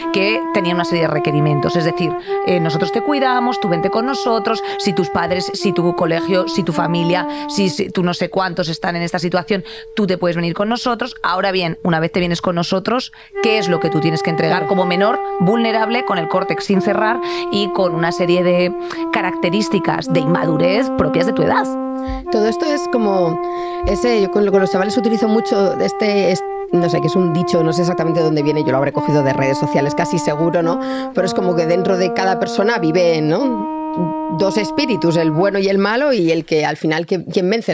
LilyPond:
\new Staff \with { instrumentName = "saxophone" } { \time 4/4 \tempo 4 = 54 e'4 f'4 g'2~ | g'4 f'8 e'8 d'4 a'4~ | a'1 | g'2. f'4~ |
f'4 e'4 c'2 | f'2 g'2 | f'4. dis'8 d'4. c'8 | ais2 dis'2 | }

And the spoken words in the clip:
que tenían una serie de requerimientos. Es decir, eh, nosotros te cuidamos, tú vente con nosotros, si tus padres, si tu colegio, si tu familia, si, si tú no sé cuántos están en esta situación, tú te puedes venir con nosotros. Ahora bien, una vez te vienes con nosotros, ¿qué es lo que tú tienes que entregar Claro. como menor vulnerable con el córtex sin cerrar y con una serie de características de inmadurez propias de tu edad? Todo esto es como ese, yo con, con los chavales utilizo mucho este, es- no sé, que es un dicho, no sé exactamente de dónde viene, yo lo habré cogido de redes sociales, casi seguro, ¿no? Pero es como que dentro de cada persona vive, ¿no? Dos espíritus, el bueno y el malo, y el que al final que- quien vence,